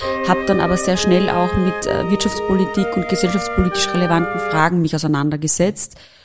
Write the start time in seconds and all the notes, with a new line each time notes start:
0.00 C4 G4 C5 D#5
0.47 D5
0.92 G#3 C5 D#5 G#5
1.83 G3 A#4 A#5
2.32 G#3
2.76 A#3 F5
3.23 D5
3.69 G3 G5
4.17 G#4 F5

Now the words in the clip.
habe dann aber sehr schnell auch mit äh, Wirtschaftspolitik und gesellschaftspolitisch relevanten Fragen mich auseinandergesetzt.